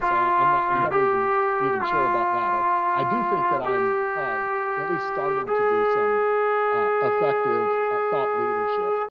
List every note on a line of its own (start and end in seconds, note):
0.01 0.90 F4
0.90 1.81 G4
1.81 3.62 F4
3.64 5.46 G4
5.47 9.09 G#4